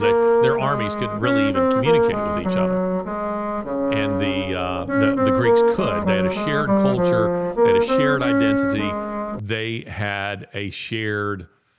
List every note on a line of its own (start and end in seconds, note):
0.00 0.59 A#3
0.59 1.20 G#3
1.21 1.52 C#4
1.53 1.83 C4
1.84 2.10 A#3
2.10 2.41 G#3
2.44 3.04 F#3
3.04 3.64 G#3
3.64 4.85 C#3
4.87 5.15 C#4
5.15 5.42 C4
5.42 5.73 A#3
5.77 6.04 G#3
6.04 6.34 F#3
6.34 6.64 G#3
6.66 6.95 G3
6.95 7.55 F3
7.55 7.85 A#3
7.87 8.17 C4
8.18 8.77 C#4
8.77 9.37 G#3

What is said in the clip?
They, their armies couldn't really even communicate with each other. And the, uh, the, the Greeks could. They had a shared culture, they had a shared identity, they had a shared